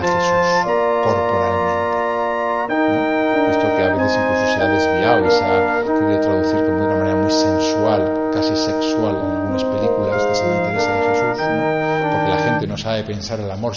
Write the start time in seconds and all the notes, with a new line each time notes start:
0.00 F3 F4 C5 A5
0.63 A#3 D5 A#5
2.68 D#4 A#4 G5
3.32 D4
3.94 C4 C5 G#5
4.58 D#4 A#4 G5
5.19 A#3 D4 F5
5.85 D#4 G5
9.18 D4
9.47 C4 C5
9.81 A#3
10.11 G#3 F5
10.41 F3
10.74 A#3 D4 A#4
11.37 D#3 D#4 G5
12.02 D4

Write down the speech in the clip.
a Jesús corporalmente, ¿no? Esto que a veces incluso se ha desviado y se ha querido traducir como de una manera muy sensual, casi sexual en algunas películas de Santa Teresa de Jesús, ¿no? Porque la gente no sabe pensar el amor